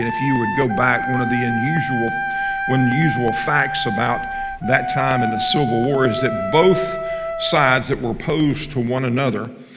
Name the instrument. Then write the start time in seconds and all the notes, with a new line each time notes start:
flute
0.00 A5
0.67 G5
4.60 F#5
5.89 E5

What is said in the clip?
And if you would go back, one of the unusual, unusual facts about that time in the Civil War is that both sides that were opposed to one another